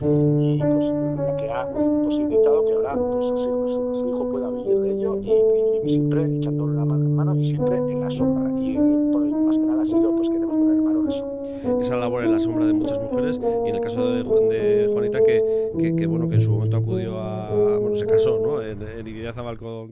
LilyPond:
\new Staff \with { instrumentName = "tuba" } { \time 4/4 \tempo 4 = 103 d4 d'4 cis'4 d'4 | a4 b2. | g4 a4 d2~ | d4 b4 c'4 d'4 |
dis'4 e'4 dis'4 cis'4 | b4 e'8 dis'8 cis'8 b8 ais4 | b8 a8 gis4 a4 e4 | a,4 fis4 gis4 a4 | }